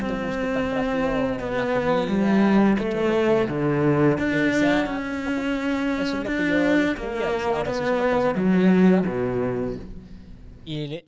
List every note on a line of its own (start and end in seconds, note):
0.00 1.39 C4
1.39 2.07 B3
2.07 2.77 G3
2.78 3.48 A3
3.48 4.18 D3
4.18 4.86 D4
4.86 6.25 C#4
6.26 6.96 D4
6.97 7.66 A#3
7.66 8.34 B3
8.34 9.04 F#3
9.06 9.76 B2